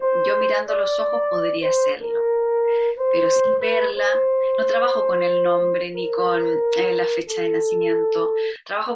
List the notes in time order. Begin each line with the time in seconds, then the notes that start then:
0.00 C5
0.66 D5
1.61 C5
2.00 A#4
2.96 C5
3.59 B4
3.95 C5
5.94 A#4
7.26 A4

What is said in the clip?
yo mirando los ojos podría hacerlo, pero sin verla, no trabajo con el nombre ni con eh, la fecha de nacimiento, trabajo